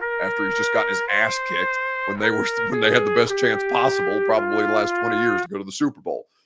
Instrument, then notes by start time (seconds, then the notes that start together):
trumpet
0.00 A#4
1.07 C5
2.22 A#4
2.71 G#4
3.29 G4
4.37 F4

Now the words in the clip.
after he's just gotten his ass kicked when they were when they had the best chance possible, probably in the last 20 years to go to the Super Bowl